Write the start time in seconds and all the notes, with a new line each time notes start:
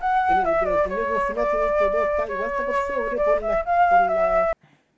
0.00 F#5
0.45 E5
0.65 D5
0.89 C#5
1.35 D5
2.28 C#5
3.16 D5
3.41 E5
3.65 F5
4.08 E5